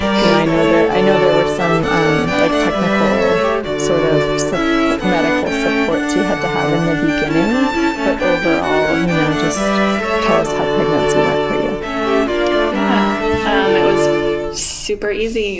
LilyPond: <<
  \new Staff \with { instrumentName = "violin" } { \time 4/4 \tempo 4 = 132 d''4 cis''4 d''4. e''8 | fis''4 g''8 fis''8 e''2 | d''2 e''4 fis''4 | g''4 fis''2~ fis''8 g''8 |
a''2 g''4 fis''4 | g''8 fis''8 e''2 d''4~ | d''2 e''4 d''4 | e''2 d''2 | }
  \new Staff \with { instrumentName = "violin" } { \time 4/4 ais'4 a'2. | d''2. cis''4 | a'1~ | a'1~ |
a'1 | d''2 cis''4 a'4~ | a'2~ a'8 g'8 f'4 | ais'4 a'2. | }
  \new Staff \with { instrumentName = "viola" } { \time 4/4 g'8 f'8 e'4 fis'4. g'8 | a'4 d'4 b'4 a'8 g'8 | fis'2 e'4 d'4 | cis'4 d'2. |
e'8 d'8 e'8 cis'8 d'8 e'8 fis'8 e'8 | d'4 b'4 a'8 g'8 fis'4~ | fis'2 cis'4 d'4~ | d'4. cis'8 f'2 | }
  \new Staff \with { instrumentName = "cello" } { \time 4/4 g4 a4 d2 | d'8 cis'8 b8 a8 g4 a4 | d2 cis'4 b4 | a4 d'4 d4 d'4 |
cis'8 c'8 cis'8 a8 b8 cis'8 d'8 cis'8 | b8 a8 g4 a4 d4~ | d2 a4 ais8 a8 | g4 a4 d2 | }
>>